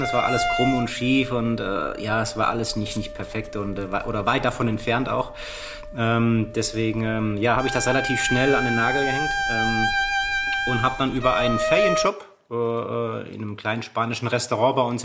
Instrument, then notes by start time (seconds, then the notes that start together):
violin
0.00 F5
0.88 D5
7.58 G5
11.21 D#5